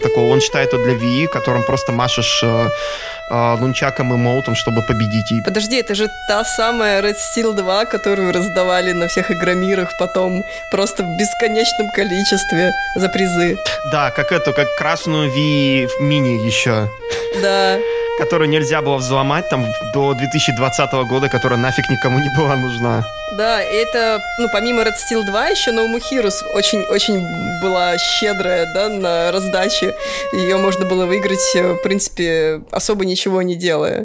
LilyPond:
\new Staff \with { instrumentName = "violin" } { \time 4/4 \tempo 4 = 60 a'8 b'8 cis''4 d''4 e''4~ | e''2 fis''4 e''4~ | e''2. f''4 | g''4 f''8 dis''8 d''4 c''4~ |
c''4 ais'2 dis''4 | f''4 g''2 dis''4 | f''4 g''4 dis''4 f''4~ | f''4 dis''4 cis''4 c''4 | }